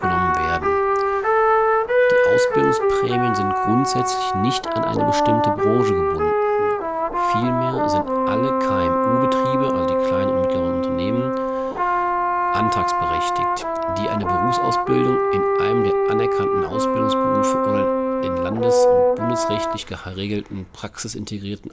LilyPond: \new Staff \with { instrumentName = "trombone" } { \time 4/4 \tempo 4 = 97 fis'4 g'4 a'4 b'4 | a'8 g'8 fis'2~ fis'8 e'8 | d'4 g'4 gis'4 e'8 f'8 | e'8 d'8 c'2.~ |
c'2. f'4~ | f'2 e'4 f'4 | g'2. c'4~ | c'2 b4 e'4 | }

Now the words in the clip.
genommen werden. Die Ausbildungsprämien sind grundsätzlich nicht an eine bestimmte Branche gebunden. Vielmehr sind alle KMU-Betriebe, also die kleinen und mittleren Unternehmen, antragsberechtigt, die eine Berufsausbildung in einem der anerkannten Ausbildungsberufe oder in den landes- und bundesrechtlich geregelten praxisintegrierten